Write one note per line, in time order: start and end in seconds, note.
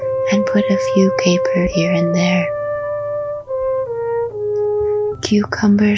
0.00 1.71 C5
1.71 3.42 D5
3.47 3.86 C5
3.86 4.29 A#4
4.30 5.15 G#4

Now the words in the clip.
and put a few caper here and there. Cucumber